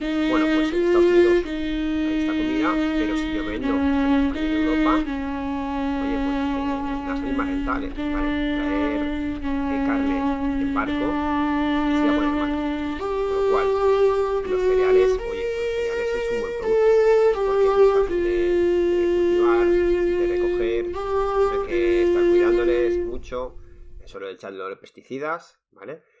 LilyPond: \new Staff \with { instrumentName = "viola" } { \time 4/4 \tempo 4 = 83 dis'4 f'4 dis'2~ | dis'4 cis'4 dis'4 cis'4~ | cis'2. d'4~ | d'4 cis'2 d'4~ |
d'2 g'2 | fis'4 ais'2 a'4 | g'4 f'2.~ | f'4 g'4 f'2 | }